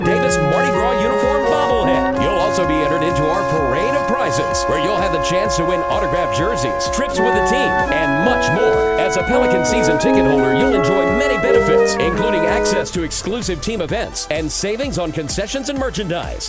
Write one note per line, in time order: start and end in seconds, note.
0.00 0.72 F3
0.00 1.43 G#4
0.00 9.29 C#5
0.00 0.71 G#5
0.72 1.07 F#3
0.72 2.12 A#5
1.07 1.42 G#3
1.42 1.78 A#3
1.42 2.14 F#4
1.82 2.17 C4
2.12 7.14 C#4
2.12 7.16 F4
2.12 7.12 G#5
7.14 7.85 F#3
7.14 7.86 F#4
7.14 7.87 A5
7.85 8.21 C#4
7.85 9.29 E4
7.85 8.56 G#5
8.23 8.57 B3
8.56 9.29 A3
8.56 9.98 F#5
9.29 10.00 B3
9.29 10.72 D#4
9.29 9.65 B4
9.66 10.00 A4
9.98 10.74 C4
9.98 11.41 G#4
9.98 10.34 G#5
10.37 10.71 F#5
10.71 11.43 C#4
10.71 11.44 C#4
10.71 11.79 E5
11.41 12.12 G3
11.41 12.14 A#3
11.41 12.12 A#4
11.79 11.96 D#5
11.96 12.14 C#5
12.12 12.84 G#3
12.12 12.86 D#4
12.12 12.88 G#4
12.12 12.88 B4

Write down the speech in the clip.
Davis Mardi Gras uniform bobblehead. You'll also be entered into our parade of prizes, where you'll have the chance to win autographed jerseys, trips with the team, and much more. As a Pelican season ticket holder, you'll enjoy many benefits, including access to exclusive team events and savings on concessions and merchandise.